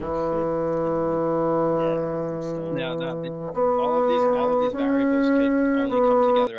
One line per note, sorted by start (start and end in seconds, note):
0.00 3.52 E3
3.53 4.71 B3
4.72 5.88 C#4
5.88 6.47 B3